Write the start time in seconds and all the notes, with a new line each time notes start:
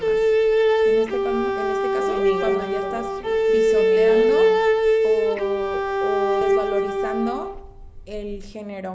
0.00 A4
1.09 G4
3.22 A4
5.39 G4